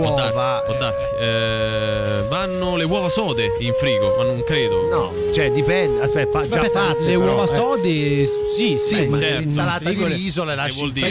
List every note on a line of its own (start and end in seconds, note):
0.00 2.88 C#5
2.88 3.25 C5
3.26 3.62 A#4
3.64 4.36 C5
4.37 5.09 A#4
5.09 6.49 G#4
6.49 7.94 A#4
7.96 9.40 G#4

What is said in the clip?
Può uova. darsi, può Eh, darsi. Eh, vanno le uova sode in frigo, ma non credo. No, cioè dipende. Aspetta, fa, già Aspetta, fatte. le però, uova eh. sode, sì, Sì, beh, ma certo. l'insalata di riso le Che lasci vuol in dire?